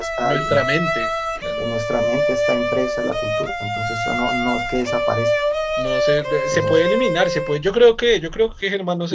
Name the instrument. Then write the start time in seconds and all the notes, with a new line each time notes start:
violin
0.00 E5
1.41 D5
3.12 D#5
3.46 F5
4.85 D5
5.53 D#5
5.86 D5
6.23 C5